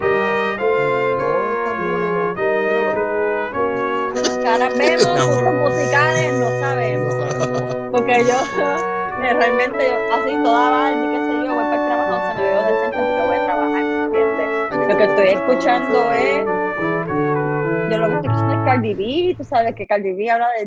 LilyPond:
<<
  \new Staff \with { instrumentName = "trumpet" } { \time 4/4 \tempo 4 = 102 dis''4 f''4 cis''2 | dis''4 b'4 cis''4 dis''4~ | dis''1~ | dis''4. cis''2 d''8~ |
d''8 e''4 fis''2 a''8~ | a''2 g''4 fis''4 | e''4 d''4 e''2 | d''4 cis''8 b'4. a'4 | }
  \new Staff \with { instrumentName = "horn" } { \time 4/4 ais'4 c''4. ais'8 gis'4 | ais'4 gis'4 fis'2~ | fis'1~ | fis'2~ fis'8 ais'4 b'8~ |
b'8 a'2. d''8~ | d''4 cis''4 b'4 a'4~ | a'4 g'4 e'4 a'4~ | a'8 gis'8 a'4. gis'8 e'4 | }
  \new Staff \with { instrumentName = "trombone" } { \time 4/4 g'4 f'2. | dis'2 cis'4 b4~ | b1~ | b4. cis'4 fis'4.~ |
fis'8 e'4 d'2 fis'8~ | fis'4 e'4 d'2 | cis'4 d'4 cis'2 | d'8 e'8 fis'4 e'8. d'16 cis'4 | }
  \new Staff \with { instrumentName = "tuba" } { \time 4/4 g4 a4 ais4 f4 | g4 gis4 ais4 b4~ | b4 b,2.~ | b,8 b4 ais4 fis4 b8~ |
b8 cis'4 d'2~ d'8~ | d'8 fis8 g8 a8 b8 cis'8 d'4 | a4 b4 cis'4 a8 g8 | fis8 e8 d4 e4 a,4 | }
>>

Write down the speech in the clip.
verdad no es tan bueno, pero lo vi. Caras vemos, No, gustos musicales no No sabemos. sabemos. Porque yo, eh, realmente, yo, así toda Barbie, qué sé yo, voy para el trabajo, se me veo decente porque voy a trabajar, ¿me entiendes? Lo que estoy escuchando es-. Yo lo que estoy escuchando es Cardi B, tú sabes que Cardi B habla de